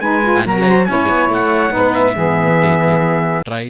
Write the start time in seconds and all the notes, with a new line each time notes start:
0.00 G#3 D#4 B4 G#5
0.23 F4
0.45 F#3 F#4 A#4 A#5
0.67 C5
0.85 C#4 E4 C#5 G#5
1.08 B3
1.28 A3 F#5
1.69 B3 D#4 B4
1.94 E5
2.14 E3 B3 G#4